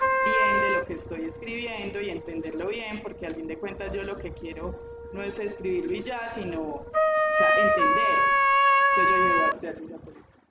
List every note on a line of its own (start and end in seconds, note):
0.00 0.85 C5
0.85 6.93 A#4
6.93 7.78 D#5
7.78 9.52 C#5